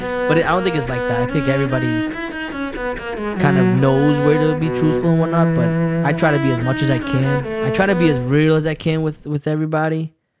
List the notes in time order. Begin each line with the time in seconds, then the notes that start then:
0.00 B3
0.46 A#3
0.89 B3
1.29 C#4
1.69 D#4
2.13 E4
2.31 D#4
2.52 C#4
2.76 B3
2.98 A#3
3.17 G#3
3.36 F#3
3.78 B3
4.61 B2
5.04 E3
6.19 E4
6.61 D#4
7.02 C#4
7.23 B3
7.43 A3
7.86 B3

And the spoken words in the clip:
But it, I don't think it's like that. I think everybody kind of knows where to be truthful and whatnot. But I try to be as much as I can. I try to be as real as I can with with everybody.